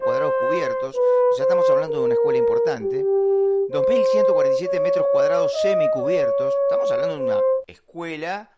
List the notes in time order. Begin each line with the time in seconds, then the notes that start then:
0.00 C5
0.94 B4
1.38 C5
1.86 A#4
2.80 G4
3.70 C5
4.62 C#5
5.53 D#5
5.99 C#5
7.16 C5